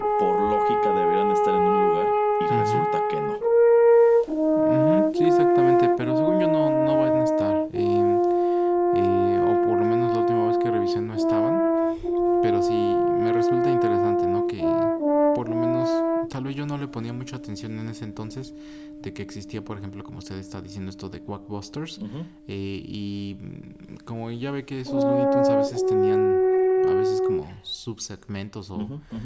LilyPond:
\new Staff \with { instrumentName = "horn" } { \time 4/4 \tempo 4 = 70 gis'1 | ais'4 dis'4 f'4 dis'4~ | dis'4 f'2.~ | f'4 e'4 f'2~ |
f'4 e'8 d'8 e'4 d'4~ | d'1~ | d'1~ | d'4 cis'4 fis'2 | }